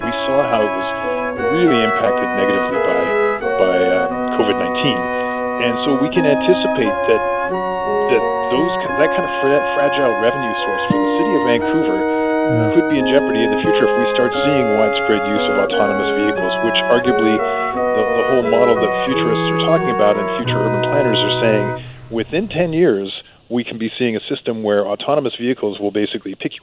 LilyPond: <<
  \new Staff \with { instrumentName = "trumpet" } { \time 4/4 \tempo 4 = 88 gis''2 fis''8 e''8 dis''4 | e''4 fis''4 dis''2~ | dis''4 gis''2 ais''4~ | ais''4 gis''2. |
ais''4 fis''2 gis''4~ | gis''4 f''2 fis''4 | gis''4 fis''8 e''8 dis''4 e''8 dis''8 | cis''2 b'2 | }
  \new Staff \with { instrumentName = "horn" } { \time 4/4 cis''2. b'4~ | b'4 cis''4 b'2~ | b'4 dis''4 cis''2~ | cis''2.~ cis''8 b'8 |
ais'2. gis'4 | c''4 cis''2.~ | cis''2 b'2~ | b'4 ais'4 fis'2 | }
  \new Staff \with { instrumentName = "trombone" } { \time 4/4 e'2 fis'2 | gis'4 fis'2.~ | fis'4 dis'4 f'4 fis'4~ | fis'4 f'2.~ |
f'4 dis'2. | gis'2. cis'4 | e'4 fis'2 e'8 fis'8 | gis'4 fis'8 e'8 dis'2 | }
  \new Staff \with { instrumentName = "tuba" } { \time 4/4 cis'4. b8 ais4 b4 | ais8 gis8 ais4 b2~ | b4 c'4 cis'4 fis8 gis8 | ais8 fis8 cis'2. |
d'4 dis'2 c'4 | gis4 cis'4. b8 ais8 gis8 | fis4 gis8 ais8 b8 ais8 gis8 fis8 | e4 fis4 b,2 | }
>>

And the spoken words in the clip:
We saw how it was really impacted negatively by by um, COVID nineteen, and so we can anticipate that that those that kind of fra- fragile revenue source for the city of Vancouver yeah. could be in jeopardy in the future if we start seeing widespread use of autonomous vehicles, which arguably the, the whole model that futurists are talking about and future urban planners are saying within 10 years, we can be seeing a system where autonomous vehicles will basically pick